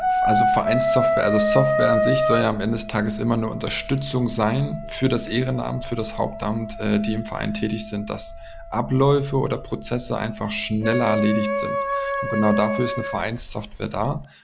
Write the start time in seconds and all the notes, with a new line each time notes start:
0.00 F#5
0.63 E5
1.21 D#5
2.41 E5
10.82 C#5